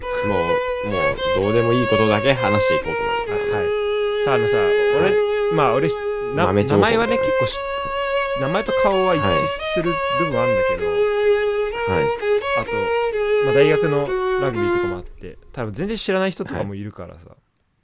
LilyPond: \new Staff \with { instrumentName = "violin" } { \time 4/4 \tempo 4 = 128 b'2 cis''8 c''8 cis''4~ | cis''4 c''4 ais'4 gis'4~ | gis'1~ | gis'2. c''4 |
cis''2~ cis''8 c''8 cis''4~ | cis''8 dis''8 cis''4 c''4 gis'4~ | gis'4 ais'4 gis'8 cis''8 ais'4 | gis'2 fis'4 f'4 | }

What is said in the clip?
うん。もう、もうどうでもいいことだけ話していこうと思います。はい。さああのさ俺、はい。まあ俺名前はね結構し名前と顔は一はい致する部分はあるんだけど、はい。あと、まあ、大学のラグビーとかもあって多分全然知らない人とかもいるからさ、